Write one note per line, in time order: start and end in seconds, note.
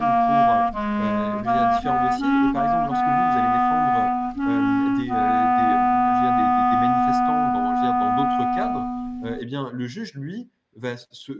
0.00 0.72 A#3
0.72 1.44 G#3
1.44 1.80 A#3
1.82 2.18 B3
2.18 2.54 C#4
2.54 2.88 A#3
2.88 4.33 B3
4.34 5.06 C#4
5.06 9.39 B3